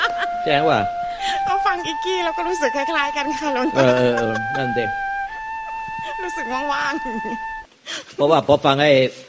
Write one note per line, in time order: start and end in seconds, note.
0.00 1.17 F5
1.17 1.76 G5
1.76 4.11 A5
4.11 5.27 G5
5.27 7.62 A5